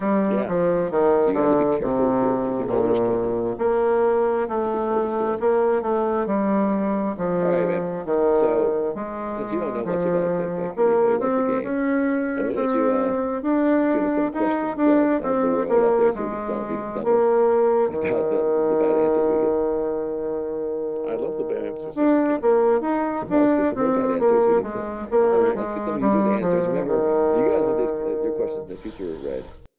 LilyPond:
\new Staff \with { instrumentName = "bassoon" } { \time 4/4 \tempo 4 = 67 g8 f8 dis8 d8 c4 ais,4 | ais4 a4 ais8 a8 g4 | f4 dis4 gis4 f4 | ais8 c'8 cis'4 c'4 d'4 |
dis'8 d'8 c'8 ais8 gis4 ais4 | dis1~ | dis8 d'8 ais8 dis'8 d'8 c'8 ais8 gis8 | ais8 gis8 g8 f8 dis2 | }